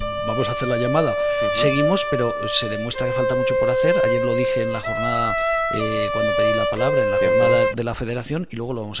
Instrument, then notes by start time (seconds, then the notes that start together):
violin
0.00 D5
2.94 C5
4.83 E5
5.78 D5
6.77 C5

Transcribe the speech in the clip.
vamos a hacer la llamada. Seguimos, pero se demuestra que falta mucho por hacer. Ayer lo dije en la jornada eh, cuando pedí la palabra en la jornada de la Federación y luego lo vamos